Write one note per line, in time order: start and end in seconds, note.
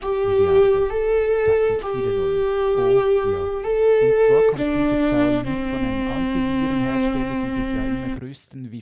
0.02 0.90 G4
0.90 1.81 A4
1.82 3.64 G4
3.64 4.55 A4
4.57 5.44 D4
5.44 8.17 C4